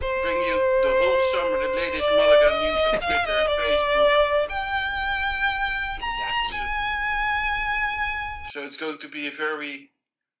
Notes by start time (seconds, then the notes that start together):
0.01 C5
1.99 D5
2.48 D#5
3.01 F5
3.25 D#5
3.47 D5
4.49 G5
6.00 A#5
6.51 G#5